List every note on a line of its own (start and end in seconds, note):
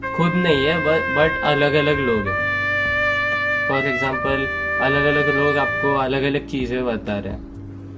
0.02 2.25 C5
2.25 3.72 D5
3.72 4.10 E5
4.11 5.99 D5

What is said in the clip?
खुद नहीं है बट अलग अलग लोग हैं। फॉर एग्ज़ाम्पल अलग अलग लोग आपको अलग अलग चीज़ें बता रहे हैं।